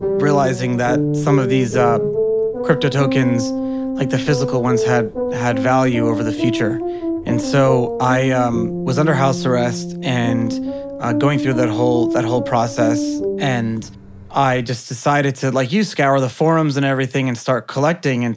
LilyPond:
\new Staff \with { instrumentName = "tuba" } { \time 4/4 \tempo 4 = 141 g4 fis4 d4 g4 | gis4 a4 b4 c'4~ | c'2 b4 a4 | b4 c'4 d'4 e'4 |
f'8 e'8 d'8 c'8 ais4 c'4 | f1 | c'4 cis'4 d'4 dis'4 | e'4 cis'4 d'4 g4 | }